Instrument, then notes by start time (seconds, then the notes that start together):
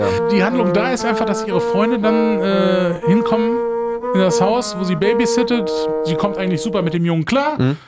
bassoon
0.00 A#3
0.48 F3
0.97 A3
1.49 A#3
2.00 D#3
2.49 F3
3.01 A#3
4.00 B3
4.27 A#3
4.51 G#3
5.01 A#3
5.48 D#3